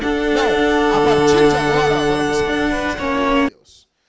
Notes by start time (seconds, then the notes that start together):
0.00 D4 A4 F#5
0.93 D3
2.45 D4
2.70 B4
2.98 A#3 C#4 C#5